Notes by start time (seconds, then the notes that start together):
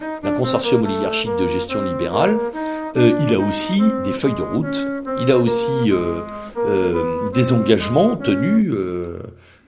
0.00 D#4
0.22 D4
0.43 C4
0.63 A#3
0.83 A3
1.25 A#3
1.68 C4
2.10 A#3
2.52 D#4
2.94 D4
3.37 D#4
3.78 C4
4.22 G#3
4.60 C#4
5.05 C4
5.45 A#3
5.88 G#3
6.54 A#3
6.92 B3
7.31 C4
7.78 G#3
8.17 C#4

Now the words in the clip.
d'un consortium oligarchique de gestion libérale, euh, il a aussi des feuilles de route, il a aussi des engagements tenus euh,